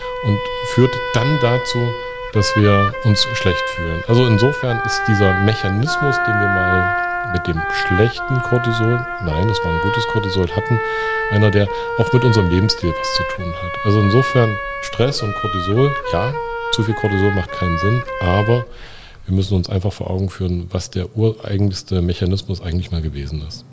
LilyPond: \new Staff \with { instrumentName = "oboe" } { \time 4/4 \tempo 4 = 103 b'1 | c''8 d''8 c''2 b'4 | g'2 f'2~ | f'4 g'4 f'2 |
ais'2 a'2 | ais'2 c''4 cis''4~ | cis''2 dis''4 cis''8 b'8 | ais'4 gis'4 cis''4 c''4 | }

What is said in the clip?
und führt dann dazu, dass wir uns schlecht fühlen. Also insofern ist dieser Mechanismus, den wir mal mit dem schlechten Cortisol, nein, das war ein gutes Cortisol, hatten, einer, der auch mit unserem Lebensstil was zu tun hat. Also insofern Stress und Cortisol, ja, zu viel Cortisol macht keinen Sinn, aber wir müssen uns einfach vor Augen führen, was der ureigenste Mechanismus eigentlich mal gewesen ist.